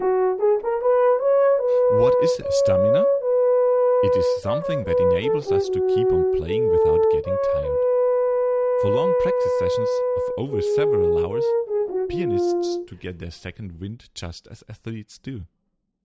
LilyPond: \new Staff \with { instrumentName = "horn" } { \time 4/4 \tempo 4 = 149 fis'4 gis'8 ais'8 b'4 cis''4 | b'2 cis''2 | b'2. d''8 cis''8 | b'4 a'8 g'8 fis'2 |
a'2 cis''4 b'4~ | b'1~ | b'2 gis'2 | ais'4 gis'8 fis'8 f'2 | }